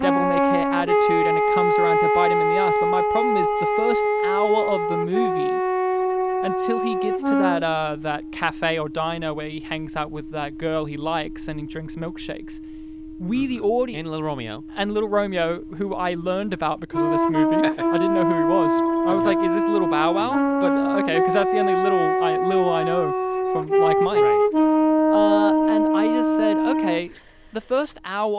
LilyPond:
\new Staff \with { instrumentName = "saxophone" } { \time 4/4 \tempo 4 = 71 cis'4 gis'2.~ | gis'2 fis'2~ | fis'8 cis'8 dis'2.~ | dis'1~ |
dis'1 | e'8 dis'8 e'2. | cis'4 fis'2. | g'8 gis'8 dis'2. | }